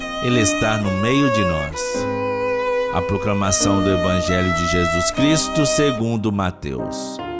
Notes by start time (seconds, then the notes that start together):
0.00 D#5
0.84 C#5
1.72 B4
3.43 D#5
4.27 E5
5.14 D#5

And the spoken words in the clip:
Ele está no meio de nós. A proclamação do Evangelho de Jesus Cristo segundo Mateus.